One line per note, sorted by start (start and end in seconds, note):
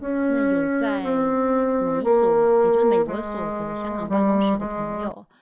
0.00 1.02 C#4
1.03 2.03 C4
2.03 3.05 A#3
3.06 4.08 G#3
4.08 4.58 G3
4.58 5.09 G#3